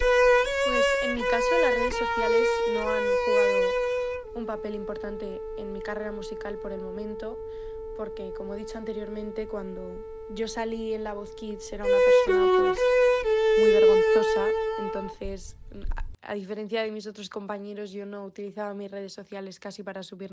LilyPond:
\new Staff \with { instrumentName = "violin" } { \time 4/4 \tempo 4 = 127 b'4 cis''4. b'4. | ais'2 b'2~ | b'4 a'2.~ | a'1~ |
a'1~ | a'1~ | a'4 b'4 fis'4 b'4 | a'1 | }